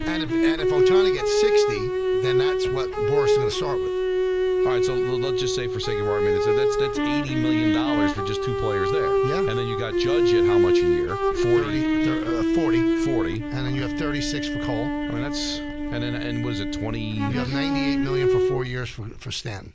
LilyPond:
\new Staff \with { instrumentName = "viola" } { \time 4/4 \tempo 4 = 103 dis'8 e'8 fis'4 gis'4 fis'4~ | fis'4 gis'4 fis'2~ | fis'2 gis'2 | d'8 dis'4 d'8 g'2~ |
g'4 f'2 g'8 f'8 | dis'4 e'2 d'4~ | d'1~ | d'4. cis'16 b16 cis'4 fis'4 | }